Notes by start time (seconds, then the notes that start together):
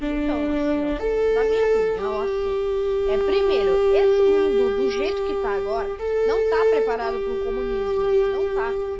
0.00 D4
1.00 A4
1.98 G4
5.99 A4
7.00 G4